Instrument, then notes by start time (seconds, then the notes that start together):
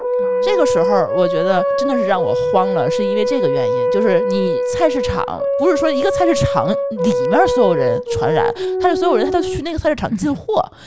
horn
0.00 B4
1.06 C#5
2.14 B4
5.36 C#5
6.96 B4
8.06 A#4
8.56 F#4